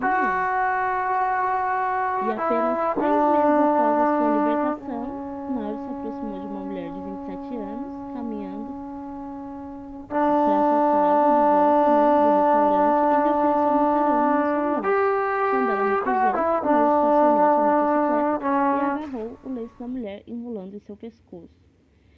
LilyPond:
\new Staff \with { instrumentName = "trombone" } { \time 4/4 \tempo 4 = 101 fis'1 | e'4 d'2. | cis'1~ | cis'1~ |
cis'4 d'2.~ | d'1~ | d'4 g'2 fis'8 e'8 | d'2. cis'4 | }